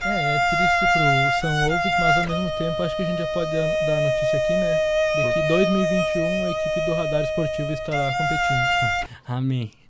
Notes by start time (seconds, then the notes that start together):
0.00 F5
1.42 F#5
1.69 F5
2.28 D#5
7.91 F5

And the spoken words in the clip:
É, é triste pro São Wolves, mas ao mesmo tempo acho que a gente já pode dar a notícia aqui, né? De Por... que 2021 a equipe do Radar Esportivo estará competindo. Amém.